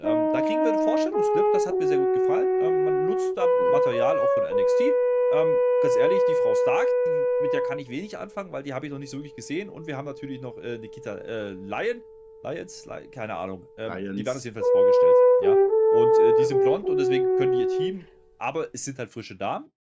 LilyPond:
\new Staff \with { instrumentName = "horn" } { \time 4/4 \tempo 4 = 107 dis'2 gis'4 fis'4~ | fis'2 b'4 cis''4 | b'1~ | b'2 a'2~ |
a'1~ | a'1~ | a'2 b'4. g'8 | a'4. g'8 fis'2 | }